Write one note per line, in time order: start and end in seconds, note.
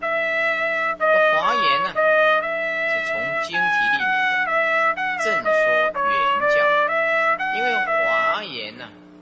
0.01 0.98 E5
0.99 1.42 D#5
1.42 1.90 C#5
1.95 2.41 D#5
2.41 3.50 E5
3.51 3.99 G#5
3.99 4.46 F#5
4.46 4.94 E5
4.96 5.18 F#5
5.18 5.42 E5
5.44 5.93 D#5
5.94 6.40 C#5
6.40 6.88 D5
6.88 7.37 E5
7.38 7.86 F#5
7.86 8.35 E5